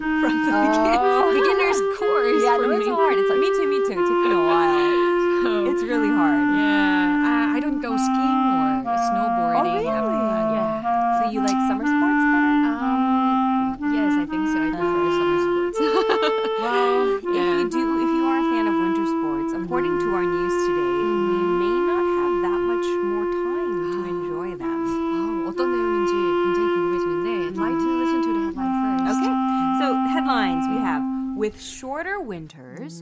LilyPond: \new Staff \with { instrumentName = "clarinet" } { \time 4/4 \tempo 4 = 61 dis'4 g'4 gis'4 g'4 | f'2 d'2 | c'4 ais4 a4 ais8 c'8 | d'4 c'4 d'8 dis'8 f'4 |
a'4 g'8 f'8 e'2 | f'1~ | f'4 e'4 f'2 | e'4 c'2. | }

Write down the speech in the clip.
From the oh. beginner's course. Yeah, no, me. it's hard. It's me too, me too. It took me a while. So, it's really hard. Yeah, I, I don't go skiing or snowboarding oh, really? after that. Yeah, so you like summer sports better? Um, yes, I think so. I prefer uh, summer sports. well, yeah. if you do, if you are a fan of winter sports, according mm-hmm. to our news today, mm-hmm. we may not have that much more time to enjoy them. 아, 어떤 내용인지 굉장히 궁금해지는데, I'd like to listen to the headline first. Okay. So headlines we have with shorter winters,